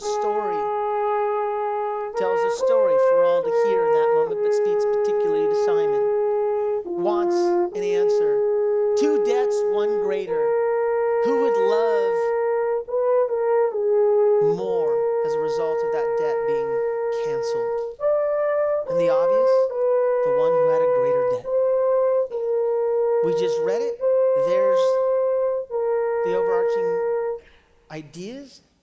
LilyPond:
\new Staff \with { instrumentName = "horn" } { \time 4/4 \tempo 4 = 70 gis'2~ gis'8 ais'8 c''4 | ais'4 gis'2. | f'4 gis'2. | ais'2. b'8 ais'8 |
gis'4 ais'2.~ | ais'4 d''4 c''4 b'4~ | b'4 c''4 ais'2 | c''2 ais'2 | }